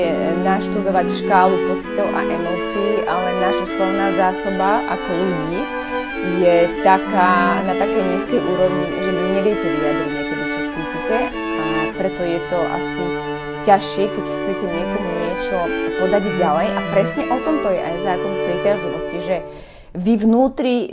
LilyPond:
<<
  \new Staff \with { instrumentName = "violin" } { \time 4/4 \tempo 4 = 98 fis'4. gis'8 a'4 b'4 | cis''4 d''4 e''4 fis''4~ | fis''4 g''4. fis''8 e''4~ | e''4. d''2 e''8~ |
e''8 fis''4 gis''4 a''4 fis''8~ | fis''2~ fis''8 d''4.~ | d''4 g''4 fis''4 e''4~ | e''4 d''2. | }
  \new Staff \with { instrumentName = "violin" } { \time 4/4 cis'2 fis'4 e'4~ | e'4 b'4 a'2~ | a'4 b'4 a'4. b'8~ | b'8 a'8 g'8 fis'4 a'4.~ |
a'4. b'4 cis''4 a'8~ | a'2. fis'4 | b'4. a'4 d''4. | cis''4 a'2. | }
  \new Staff \with { instrumentName = "viola" } { \time 4/4 a4. b8 cis'4 b4 | a4. f'8 e'4 d'4~ | d'2 e'4 d'4 | cis'16 b16 cis'4 d'4 fis'4 e'8~ |
e'8 d'2 e'4 d'8~ | d'1~ | d'4. e'8 fis'8 a'8 b'4 | e'8 g'8 fis'2. | }
  \new Staff \with { instrumentName = "cello" } { \time 4/4 fis2. gis4 | a4 b4 cis'4 d'4 | c'4 b4 cis'8 a8 d'8 g8~ | g8 a4 d4 d'4 cis'8~ |
cis'8 d'4 b4 a4 d8~ | d1 | g8 a8 b8 cis'8 d'8 fis8 g8 e8 | a4 d2. | }
>>